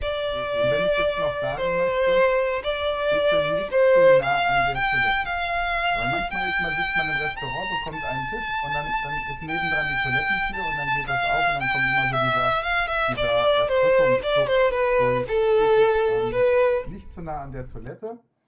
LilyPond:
\new Staff \with { instrumentName = "violin" } { \time 4/4 \tempo 4 = 114 d''2. c''4~ | c''4 d''2 c''4 | f''4 g''4 f''2 | g''2 ais''4 a''4~ |
a''2 g''2 | a''4 f''4 g''4 e''4 | f''8 e''8 d''4 c''4 d''8 c''8 | b'4 a'2 b'4 | }